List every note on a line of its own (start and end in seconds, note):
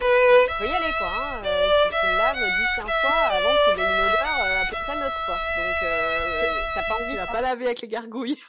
0.00 0.47 B4
0.47 1.42 E5
1.43 1.91 D5
1.91 2.33 E5
2.33 2.80 F#5
2.87 3.29 E5
3.29 3.76 D5
3.77 4.24 E5
4.24 4.71 F#5
4.72 7.44 E5